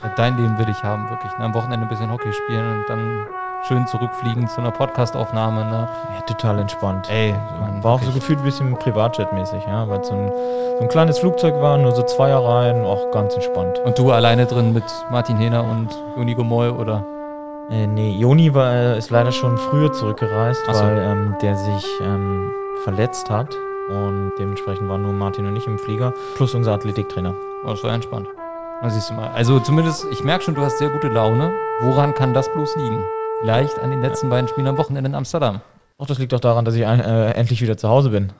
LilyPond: \new Staff \with { instrumentName = "trombone" } { \time 4/4 \tempo 4 = 55 fis'2 gis'4 fis'4 | e'2.~ e'8 cis'8 | dis'4 b2.~ | b4. e'4 d'4.~ |
d'4. c'4 a'4 d'8 | g'4 fis'8 g'2~ g'8~ | g'2 e'4 f'8 g'8 | a'1 | }